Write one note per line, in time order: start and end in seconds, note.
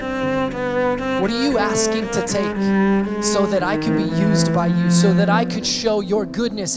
0.00 0.51 C4
0.52 0.98 B3
0.98 1.24 C4
1.26 1.51 A#3
1.52 2.02 A3
2.02 2.28 A#3
2.30 2.55 G#3
2.55 3.04 G3
3.04 3.55 G#3
3.58 4.08 D#3
4.08 4.59 E3
4.59 5.62 F3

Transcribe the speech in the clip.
What are you asking to take so that I could be used by you, so that I could show your goodness